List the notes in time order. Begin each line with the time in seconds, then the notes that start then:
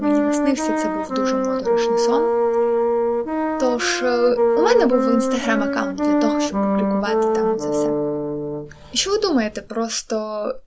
0.00 D4
0.56 D#4
1.08 C4
1.64 A#3
3.25 D#4
3.78 F4
4.35 A#3
4.89 C4
5.40 C#4
5.97 D4
6.51 G3
7.04 A3
7.56 D3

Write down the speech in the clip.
мені наснився, це був дуже моторошний сон. Тож, е, у мене був інстаграм-аккаунт для того, щоб публікувати там це все. І що ви думаєте? Просто